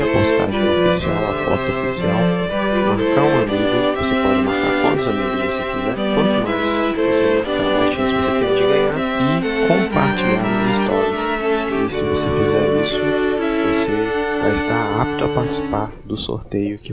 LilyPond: <<
  \new Staff \with { instrumentName = "violin" } { \time 4/4 \tempo 4 = 121 c''4 d''4 e''2 | d''2 c''4 d''4 | e''4 f''4 e''2 | d''4 e''4 c''4 d''4 |
e''4 d''4 e''4 fis''4 | g''4 e''8 f''16 g''16 e''2 | d''2. e''4 | fis''1 | }
  \new Staff \with { instrumentName = "violin" } { \time 4/4 a'4 b'4 c''2~ | c''4 b'4 a'4 g'4~ | g'1~ | g'4 b'4 a'4 g'4~ |
g'2. a'4 | ais'8 c''8 ais'4 a'8 ais'8 a'8 g'8 | fis'2 a'2~ | a'1 | }
  \new Staff \with { instrumentName = "viola" } { \time 4/4 e'4 f'4 g'2 | a'4 g'8 f'16 g'16 e'4 d'4 | c'4 d'4 c'2 | b4 e'2 d'4 |
c'4 g4 c'2 | d'2. cis'4 | a2 fis'4 e'4 | d'2. cis'4 | }
  \new Staff \with { instrumentName = "cello" } { \time 4/4 a4 g8 f8 e8 d8 c4 | f4 g4 a4 b4 | c'4 b4 c'2 | g4 gis4 a4 b4 |
c'4 b4 c'4 a4 | g8 fis8 g4 a2 | d2 d'4 cis'4 | d'2 d2 | }
>>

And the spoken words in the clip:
a postagem oficial, a foto oficial, marcar um amigo. Você pode marcar quantos amigos você quiser. Quanto mais você marcar, mais chance você tem de ganhar e compartilhar nos stories. E se você fizer isso, você vai estar apto a participar do sorteio que